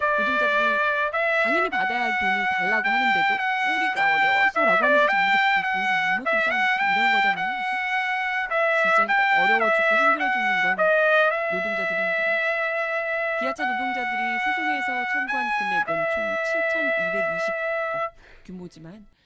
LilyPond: \new Staff \with { instrumentName = "trumpet" } { \time 4/4 \tempo 4 = 106 d''2 e''4 fis''4~ | fis''4 g''4 fis''4 g''4 | e''8 d''8 g''4 fis''4 e''8 fis''8 | g''4 fis''2 e''4 |
g''4 e''4 fis''4 dis''4 | e''1 | fis''2. gis''4 | e''1 | }